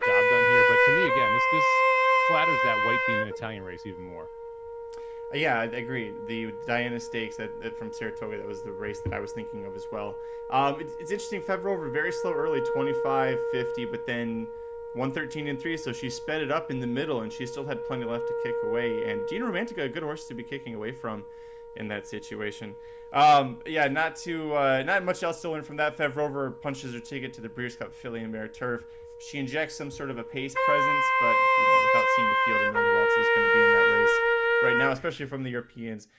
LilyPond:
\new Staff \with { instrumentName = "trumpet" } { \time 4/4 \tempo 4 = 55 b'4 c''2 ais'4~ | ais'1~ | ais'1~ | ais'1~ |
ais'1~ | ais'1~ | ais'1 | c''2 ais'2 | }